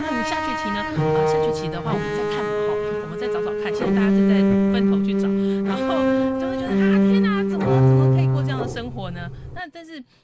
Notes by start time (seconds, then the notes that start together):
0.00 D#4
0.96 D#3
1.90 G#3
3.84 G3
5.72 C4
6.67 G3
7.64 C3